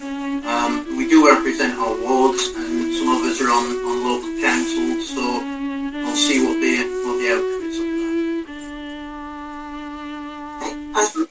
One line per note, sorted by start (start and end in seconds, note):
0.00 0.41 C#4
0.42 0.85 D4
0.85 1.70 E4
1.71 2.54 F#4
2.54 3.36 E4
3.36 4.21 F#4
4.22 5.06 E4
5.07 5.92 C#4
5.92 6.34 D4
6.35 6.76 E4
6.76 7.60 F#4
7.60 8.44 E4
8.46 10.98 D4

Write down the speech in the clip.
Um, we do represent our wards, and some of us are on, on local councils, so I'll see what the what the outcome is on that. Uh,